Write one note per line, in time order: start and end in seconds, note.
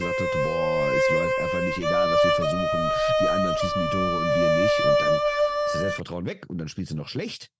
0.00 1.79 C5
1.82 2.42 D5
2.42 3.59 D#5
3.59 5.99 D5